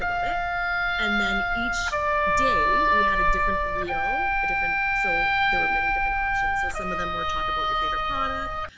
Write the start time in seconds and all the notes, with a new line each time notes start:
0.00 F5
1.91 D5
3.87 G5
6.74 D#5